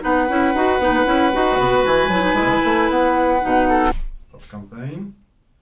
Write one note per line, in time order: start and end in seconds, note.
0.00 0.28 B3
0.00 0.26 D#4
0.00 3.68 B4
0.00 1.84 F#5
0.28 0.54 C#4
0.28 0.54 E4
0.54 0.78 D#4
0.54 0.80 F#4
0.78 1.04 B3
0.78 1.05 D#4
1.05 1.32 C#4
1.05 1.31 E4
1.32 1.58 D#4
1.32 2.10 F#4
1.58 1.84 B3
1.84 2.08 E3
1.84 2.89 G#5
2.08 2.33 F#3
2.08 2.22 E4
2.22 2.34 D#4
2.33 2.59 G#3
2.33 3.38 E4
2.64 2.89 A3
2.89 3.41 B3
2.89 3.92 F#5
3.40 3.92 B2
3.40 3.92 D#4
3.69 3.92 A4